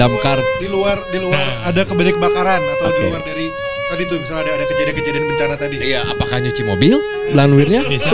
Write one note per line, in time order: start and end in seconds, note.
0.02 0.62 C5
0.62 1.85 C#5
1.87 2.49 G#4
2.49 3.10 C5
3.10 4.34 C#5
4.34 4.91 C5
4.91 5.53 A#4
5.57 8.04 G#4